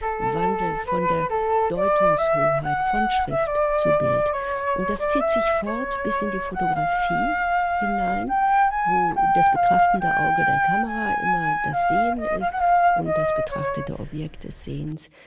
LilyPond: \new Staff \with { instrumentName = "flute" } { \time 4/4 \tempo 4 = 138 a'2 b'4 a'4 | d''4 e''4 fis''4. e''8 | d''2 cis''4. d''8 | e''4 cis''2 fis''8 f''8~ |
f''2. g''4 | gis''4 g''4 f''4 g''4~ | g''4 gis''2 f''4 | dis''8 f''16 fis''16 f''4 dis''4 cis''4 | }